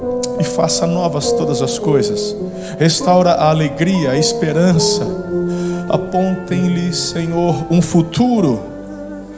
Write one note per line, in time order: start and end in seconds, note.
0.00 1.18 B3
1.22 1.78 A#3
1.78 2.37 G#3
2.37 2.96 F#3
2.99 4.13 C#4
4.13 4.72 A#3
4.72 5.02 G#3
5.04 5.29 F#3
5.29 5.87 F3
5.90 6.49 F#3
6.49 7.07 C#3